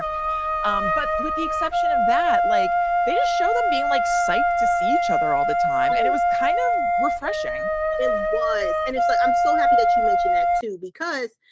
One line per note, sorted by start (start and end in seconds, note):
0.00 1.69 D#5
1.70 7.19 F5
7.23 8.92 D#5
8.95 10.61 F5